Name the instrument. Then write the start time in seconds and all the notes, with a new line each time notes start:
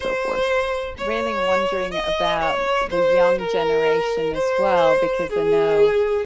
violin
0.00 C5
0.97 C#5
1.91 D#5
2.41 C#5
2.90 C5
3.38 A#4
4.33 C5
5.29 G#4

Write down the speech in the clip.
so forth. Really wondering about the young generation as well, because I know,